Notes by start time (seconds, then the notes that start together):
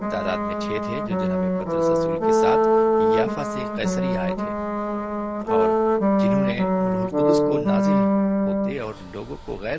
0.00 G#3
1.09 F#3
1.64 E3
2.19 A3
3.24 G#3
3.83 F#3
4.36 G#3
5.45 A3
5.99 G3
6.58 F#3
7.10 D3
7.63 G3